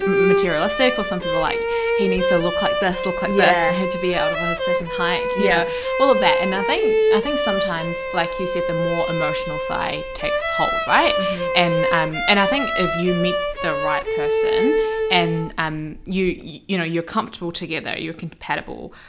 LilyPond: \new Staff \with { instrumentName = "violin" } { \time 4/4 \tempo 4 = 124 g'4 d''4. c''8 ais'4~ | ais'8 c''8 d''4 c''2~ | c''8 d''8 e''8 c''8 b'2 | c''4. ais'8 a'4 d''4 |
c''1~ | c''4 d''8 e''4 d''4 c''8~ | c''4 f''8 d''8 e''4 d''4 | cis''4 a'2. | }